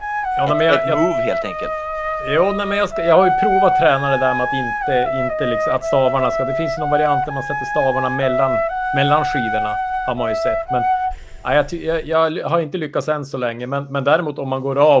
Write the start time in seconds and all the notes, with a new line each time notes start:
0.00 G#5
0.24 F#5
0.46 E5
1.43 D#5
2.90 E5
3.14 F#5
3.85 G#5
4.81 F#5
5.05 E5
5.29 D#5
5.80 E5
6.77 F#5
7.28 G#5
8.21 E5
8.68 F#5
10.16 E5
10.65 F#5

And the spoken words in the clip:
ja, ett, jag, ett move helt enkelt. Jo, nej, men jag, ska, jag har ju provat träna det där med att inte, inte liksom, att stavarna ska, det finns ju någon variant där man sätter stavarna mellan, mellan skidorna, har man ju sett. Men jag, jag, jag har inte lyckats än så länge, men, men däremot om man går av